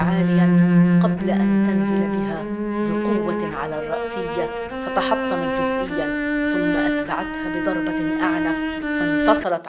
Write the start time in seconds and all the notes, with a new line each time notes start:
0.00 F3
1.18 G3
2.35 G#3
3.52 A#3
4.70 C4
5.88 D4
7.06 D#4
8.82 D4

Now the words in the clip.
عاليا قبل أن تنزل بها بقوة على الرأسية فتحطمت جزئيا ثم أتبعتها بضربة أعنف فانفصلت